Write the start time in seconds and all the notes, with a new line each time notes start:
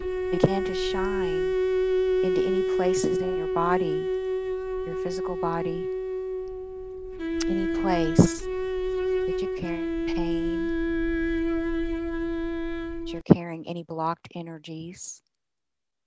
0.00 F#4
7.18 E4
8.40 F#4
9.63 E4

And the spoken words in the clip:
begin to shine into any places in your body, your physical body, any place that you carry pain, that you're carrying any blocked energies,